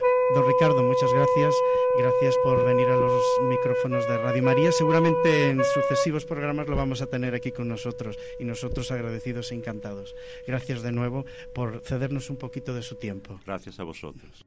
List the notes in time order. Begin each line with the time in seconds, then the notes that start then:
0.00 B4
3.88 C#5
4.41 B4
5.56 C#5
6.08 B4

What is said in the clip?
Don Ricardo, muchas gracias. Gracias por venir a los micrófonos de Radio María. Seguramente en sucesivos programas lo vamos a tener aquí con nosotros y nosotros agradecidos e encantados. Gracias de nuevo por cedernos un poquito de su tiempo. Gracias a vosotros.